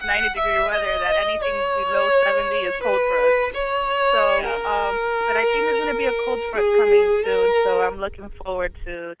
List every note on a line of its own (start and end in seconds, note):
0.00 0.35 F#5
0.36 0.71 E5
0.72 1.41 D#5
1.41 2.80 C#5
2.80 3.51 B4
3.54 4.42 C#5
4.42 6.54 A#4
6.55 7.23 G#4
7.23 7.94 A#4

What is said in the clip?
90 degree weather that anything below 70 is cold for us. So, Yeah. um, but I think there's gonna be a cold front coming soon. So I'm looking forward to